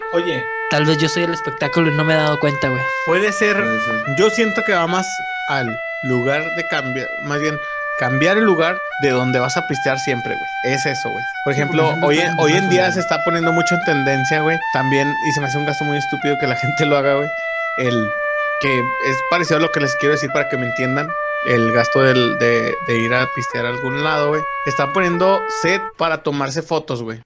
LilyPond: \new Staff \with { instrumentName = "trumpet" } { \time 4/4 \tempo 4 = 74 a'2 b'4 c''4 | d''4 e''4 fis''4 e''4~ | e''4 d''2 fis''4 | g''2 fis''4 g''4 |
e''8 f''8 g''4 a''4 g''4 | f''4 e''4 d''4 c''4 | d''4 e''4 d''2 | cis''4 b'4 cis''4 a'4 | }